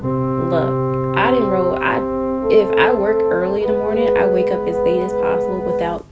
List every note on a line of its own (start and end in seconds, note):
0.00 1.21 C3
0.00 3.60 C4
0.00 2.41 G4
0.00 5.99 E5
1.21 2.41 C4
2.41 3.61 A3
2.41 3.60 A4
3.60 5.99 G#3
3.60 5.99 B3
3.60 5.99 B4